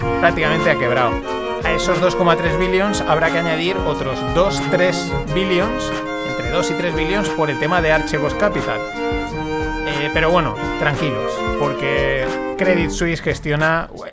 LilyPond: <<
  \new Staff \with { instrumentName = "violin" } { \time 4/4 \tempo 4 = 148 ais'4 f''4 cis''4 dis''4 | f''4 cis''2 dis''4 | f''4 dis''2 f''4~ | f''4 dis''2 f''4~ |
f''4 g''2.~ | g''4 f''2 g''4~ | g''2 f''4 dis''4 | f''8 dis''8 d''4 c''4 ais'4 | }
  \new Staff \with { instrumentName = "saxophone" } { \time 4/4 f'4 c''4. ais'8 a'8 ais'8 | c''4 ais'2 gis'4~ | gis'4 ais'4 gis'2~ | gis'8 ais'8 c''2. |
ais'1 | c''2 ais'2~ | ais'2. c''4~ | c''4 ais'4 g'2 | }
  \new Staff \with { instrumentName = "clarinet" } { \time 4/4 cis'4 f'2 fis'4 | f'2 fis'4 dis'4 | cis'8 c'8 cis'4 c'4 cis'4~ | cis'4 dis'2. |
d'4 dis'2.~ | dis'2 d'4 dis'4~ | dis'2 f'4 g'4 | f'2 dis'4 d'4 | }
  \new Staff \with { instrumentName = "double bass" } { \time 4/4 ais4 a4 ais8 cis'8 c'8 ais8 | a8 f8 ais2 c'4 | cis'4 fis4 gis4 cis8 dis8 | f8 cis8 gis2. |
ais4 dis2 dis'8 d'8 | c'8 ais8 gis4 ais4 dis4~ | dis4 dis'4 d'4 c'8 ais8 | a4 ais4 c'4 g4 | }
>>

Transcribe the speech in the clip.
prácticamente ha quebrado. A esos 2,3 billions habrá que añadir otros 2-3 billions, entre 2 y 3 billions, por el tema de Archegos Capital. Eh, pero bueno, tranquilos, porque Credit Suisse gestiona